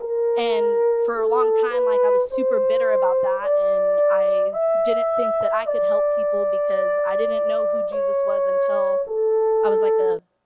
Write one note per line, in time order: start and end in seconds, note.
0.00 1.13 A#4
1.15 1.70 A4
1.70 2.27 B4
2.30 3.41 C5
3.41 4.53 D5
4.53 5.66 E5
5.67 7.91 D5
7.91 9.05 C#5
9.07 10.19 A4